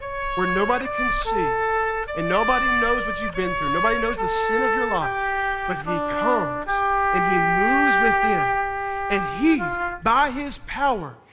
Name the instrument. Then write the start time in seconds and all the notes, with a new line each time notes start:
oboe
0.00 C#5
0.83 D5
1.24 A4
2.07 D5
3.33 C#5
4.16 A4
5.00 G4
5.85 D4
6.66 G4
9.58 F4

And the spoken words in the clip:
where nobody can see and nobody knows what you've been through. Nobody knows the sin of your life. But He comes and He moves within. And He, by His power,